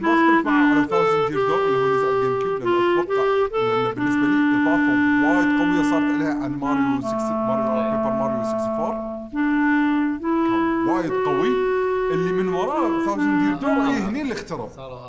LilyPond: \new Staff \with { instrumentName = "clarinet" } { \time 4/4 \tempo 4 = 137 e'4 d'4 a'4 g'4~ | g'2 f'4 g'4 | a'4 d'2.~ | d'2. cis'4 |
a1~ | a4~ a16 d'2 e'8.~ | e'4~ e'16 fis'2~ fis'8.~ | fis'4 e'4 d'4 cis'4 | }